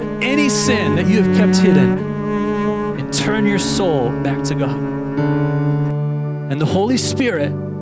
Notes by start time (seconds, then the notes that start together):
0.00 G#3
0.99 F#3
1.97 G#3
2.96 C#3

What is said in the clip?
any sin that you have kept hidden and turn your soul back to God. And the Holy Spirit,